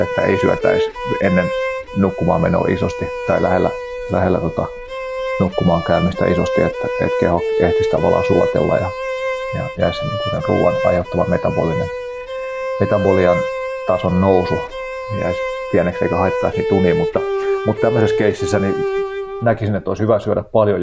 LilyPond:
\new Staff \with { instrumentName = "violin" } { \time 4/4 \tempo 4 = 98 b'4 a'8 b'8 c''4 b'4~ | b'1 | c''4 d''4 c''4 b'4 | a'4 b'4 c''2 |
d''4 c''4 b'2 | c''2. b'4 | c''2 b'4 a'4 | g'4 a'4 g'2 | }